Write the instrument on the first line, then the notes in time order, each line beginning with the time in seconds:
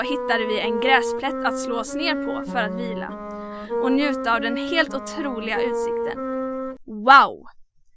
bassoon
0.00 B3
0.61 A#3
1.24 C4
1.86 C#4
2.46 F#3
3.07 G#3
3.68 A#3
3.98 C4
4.32 C#4
4.87 G#3
5.53 A#3
6.13 C4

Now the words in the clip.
hittade vi en gräsplätt att slå oss ner på för att vila och njuta av den helt otroliga utsikten. Wow!